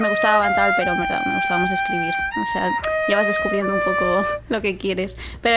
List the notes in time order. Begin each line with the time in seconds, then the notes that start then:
0.00 D#5
0.42 F5
0.80 G5
2.31 A#5
2.82 D#5
3.61 D5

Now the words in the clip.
me gustaban tal, pero en verdad me gustaba más escribir. O sea, ya vas descubriendo un poco lo que quieres. Pero